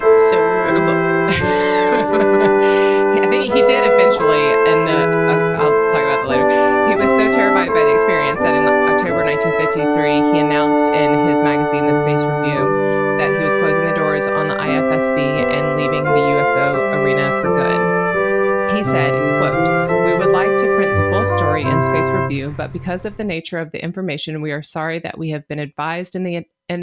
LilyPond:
<<
  \new Staff \with { instrumentName = "trumpet" } { \time 4/4 \tempo 4 = 86 c''2. b'4~ | b'4 e''4 c''4 b'4 | c''4 d''4 e''4 c''4 | d''4 e''4 fis''2~ |
fis''2 d''2~ | d''4 e''2 f''4 | e''4 d''2 e''4 | f''8 e''8 d''2 c''4 | }
  \new Staff \with { instrumentName = "horn" } { \time 4/4 a'4 g'4 a'4 g'4~ | g'4 b'4 a'4 gis'4 | a'4 g'2 a'4 | g'4 a'2.~ |
a'2 b'2~ | b'4 c''2.~ | c''2 b'4 c''4~ | c''2 b'4 g'4 | }
  \new Staff \with { instrumentName = "trombone" } { \time 4/4 e'2 d'2~ | d'4 b4 e'2~ | e'4 d'4 c'8 d'8 e'4 | d'4 e'4 d'2~ |
d'2. g'4~ | g'2. f'4 | g'4 a'4 g'2~ | g'8 a'8 g'4. f'8 e'4 | }
  \new Staff \with { instrumentName = "tuba" } { \time 4/4 a4 e4 fis4 g4~ | g4 gis4 a4 e4 | a4 b4 c'4 a4 | b4 cis'4 d'2~ |
d'4 d4 g2~ | g4 c'4 b4 a4 | g4 f4 g4 c8 d8 | e8 f8 g4 g,4 c4 | }
>>